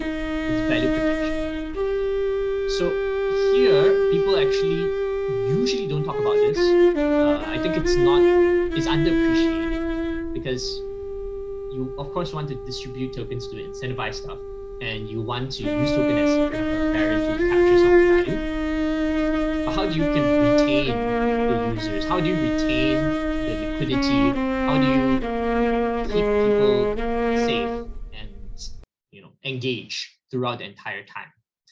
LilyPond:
\new Staff \with { instrumentName = "viola" } { \time 4/4 \tempo 4 = 69 dis'2 g'2~ | g'2. gis'8 f'8 | d'8 dis'8 f'4 e'2 | g'1~ |
g'2 d'4 dis'4 | f'4 dis'2 d'4 | ais4 dis'2~ dis'8 cis'8 | c'4 ais4 gis4 ais4 | }